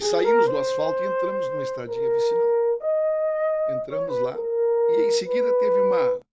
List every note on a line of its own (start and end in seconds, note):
0.01 0.24 G#4
0.24 0.46 A#4
0.46 1.86 C5
1.87 2.80 A#4
2.80 3.86 D#5
3.89 4.08 C#5
4.08 4.32 B4
4.34 5.25 A#4
5.25 6.19 B4